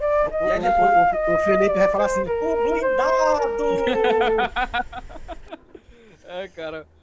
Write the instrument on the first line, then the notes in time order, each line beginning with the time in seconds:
flute
0.00 D5
0.30 D#5
0.62 F5
1.12 D#5
1.67 D5
1.97 C5
2.26 A#4
2.81 C5
3.37 A#4
3.92 A4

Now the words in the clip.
O, e aí depois. O, o, o, Felipe vai falar assim: o blindado! é, cara.